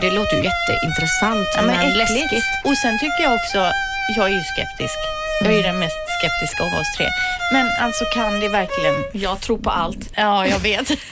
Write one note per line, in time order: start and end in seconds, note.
0.00 0.43 D#5
0.44 0.87 F5
0.88 1.30 F#5
1.30 1.73 D#5
1.73 2.17 F5
2.19 2.62 G5
2.65 3.06 G#5
3.06 3.49 F5
3.49 4.78 G5
4.78 6.07 D#5
6.07 6.50 F5
6.52 6.96 G#5
6.96 7.39 F#5
7.39 7.81 F5
7.81 8.68 D#5
8.68 9.12 C#5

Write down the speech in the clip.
Det låter ju jätteintressant ja, men, men läskigt. Och sen tycker jag också, jag är ju skeptisk. Jag är ju den mest skeptiska av oss tre. Men alltså kan det verkligen... Jag tror på allt. Ja, jag vet.